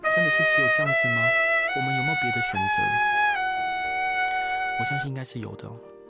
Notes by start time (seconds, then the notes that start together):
0.03 D#5
0.85 E5
1.68 F#5
2.54 G#5
3.35 F#5